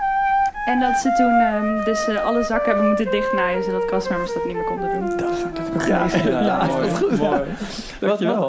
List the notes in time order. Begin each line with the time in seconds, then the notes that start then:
0.00 G5
0.54 G#5
0.78 G5
1.03 F5
1.50 D#5
2.52 D5
3.05 C5
3.53 A#4
4.04 C5
4.27 A#4
4.53 A4
4.76 G4
5.00 F4
5.51 E4
6.51 D4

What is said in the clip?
En dat ze toen ehm, dus eh, alle zakken hebben moeten dichtnaaien, zodat castmembers dat niet meer konden doen. Dat, is, dat heb ik gelezen. Ja, mooi. mooi. Wat, Dankjewel.